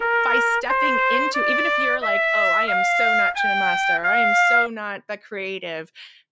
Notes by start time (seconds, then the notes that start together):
0.00 A#4
0.68 C5
1.33 D5
2.01 E5
2.67 F5
3.35 G5
4.03 F5